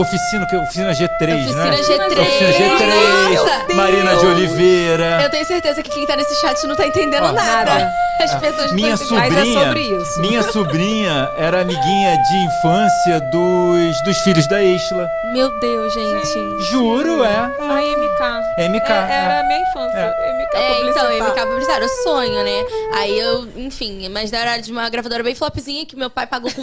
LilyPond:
\new Staff \with { instrumentName = "flute" } { \time 4/4 \tempo 4 = 82 f''4 e''4 d''4 c''4~ | c''4 d''4 e''2 | d''4 dis''4 f''4. dis''8 | d''1 |
g''4 f''4 e''2~ | e''4 d''2 cis''4 | d''4 e''4 fis''4 e''4 | d''4 c''4 b'4 a'8 b'16 c''16 | }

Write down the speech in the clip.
Oficina, que- oficina G3, Oficina né? G3. Oficina G3. Nossa! Marina de Oliveira. Eu tenho certeza que quem tá nesse chat não tá entendendo Ó, nada. nada. As pessoas não Minha estão entendendo. Mas é sobrinha, sobre isso. minha sobrinha era amiguinha de infância dos, dos filhos da Estela. Meu Deus, gente. Gente. Juro, é. é. Ai, MK. MK, É, era é. a minha infância. MK É, então, publicitário. MK publicitário, eu sonho, né? Aí eu, enfim, mas era de uma gravadora bem flopzinha que meu pai pagou com